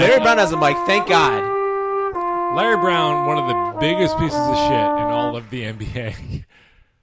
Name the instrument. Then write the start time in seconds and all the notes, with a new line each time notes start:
trombone
0.00 D#4
0.52 F4
1.07 G4
2.13 F4
3.74 D#4
4.28 D4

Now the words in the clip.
Larry Brown has a mic. Thank God. Larry Brown, one of the biggest pieces of shit in all of the NBA.